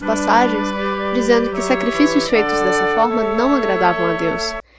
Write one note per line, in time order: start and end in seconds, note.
0.00 1.51 G3
0.00 0.76 D4
0.00 1.55 B4
0.00 1.53 D5
0.77 2.30 G4
1.51 1.89 F#3
1.51 2.28 C#5
1.51 2.30 E5
1.92 2.30 E3
2.28 3.06 D3
2.28 4.60 A4
2.28 3.04 D5
2.28 3.08 F#5
3.06 4.60 A3
3.06 4.60 C#5
3.06 4.60 E5